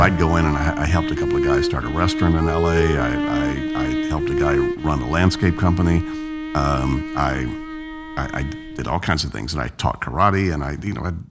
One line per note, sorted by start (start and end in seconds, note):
0.00 0.89 D4
0.89 1.15 D#4
1.15 1.74 F4
1.82 2.38 D#4
2.38 2.97 G#4
2.97 3.55 D4
3.55 4.15 D#4
4.17 4.77 F4
4.77 8.92 D#4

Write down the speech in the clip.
I'd go in and I, I helped a couple of guys start a restaurant in LA. I, I, I helped a guy run a landscape company. Um, I, I, I did all kinds of things and I taught karate and I, you know,